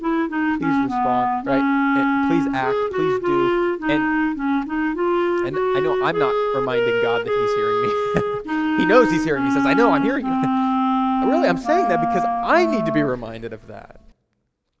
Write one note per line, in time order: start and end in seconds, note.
0.00 0.28 E4
0.28 0.57 D#4
0.58 0.87 C#4
0.87 1.42 B3
1.42 2.59 C#4
2.61 2.90 G#4
2.90 3.19 F#4
3.20 3.78 F4
3.78 4.35 D#4
4.35 4.64 C#4
4.65 4.94 D#4
4.94 5.50 F4
5.50 6.08 F#4
6.11 6.69 G#4
6.70 7.25 A#4
7.25 8.41 G#4
8.45 9.31 D#4
9.31 10.18 C#4
10.20 11.62 C4
11.62 12.50 A#3
12.51 13.10 A3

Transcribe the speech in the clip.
Please respond. Right? Please act. Please do. And and I know I'm not reminding God that He's hearing me. he knows He's hearing me. He says, I know I'm hearing you. really, I'm saying that because I need to be reminded of that.